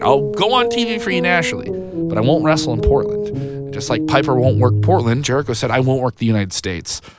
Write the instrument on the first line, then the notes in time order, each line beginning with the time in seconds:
tuba
0.00 G#3
0.55 A#3
1.10 B3
1.66 F#3
1.92 E3
2.22 D#3
2.76 G#3
3.32 C#3
3.87 D#3
4.43 G#2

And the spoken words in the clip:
I'll go on TV for you nationally, but I won't wrestle in Portland. And just like Piper won't work Portland, Jericho said, I won't work the United States